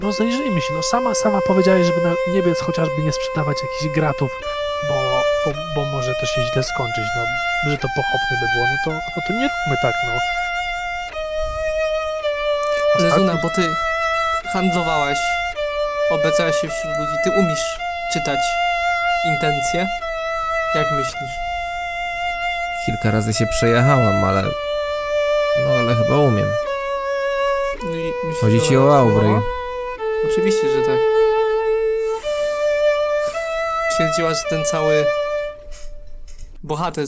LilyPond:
\new Staff \with { instrumentName = "violin" } { \time 4/4 \tempo 4 = 54 c''1 | d''4 dis''4 f''4 g''4 | f''2 dis''4 d''4 | e''4 f''4 d''4 e''4 |
f''2 e''4 f''4~ | f''4 e''4 d''2 | cis''4 b'2 a'4~ | a'4 d''4 e''4 d''4 | }